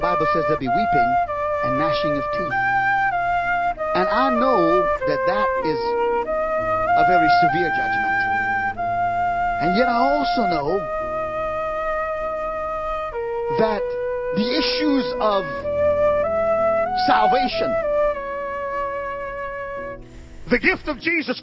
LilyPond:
\new Staff \with { instrumentName = "flute" } { \time 4/4 \tempo 4 = 96 d''4 f''4 d''2 | g''4 f''4 dis''4 d''4 | c''4 ais'4 dis''4 f''4 | g''2 f''2~ |
f''4 dis''2.~ | dis''4 ais'4 b'2~ | b'8 cis''8 d''4 e''4 fis''4 | e''8 d''8 cis''2. | }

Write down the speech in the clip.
Bible says there'll be weeping and gnashing of teeth. And I know that that is a very severe judgment. And yet I also know that the issues of salvation, the gift of Jesus